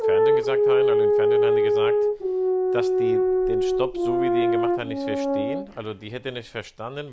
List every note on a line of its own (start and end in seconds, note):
0.00 0.42 A4
0.42 2.16 G#4
2.20 3.94 F#4
3.94 4.81 F4
4.81 5.68 C#4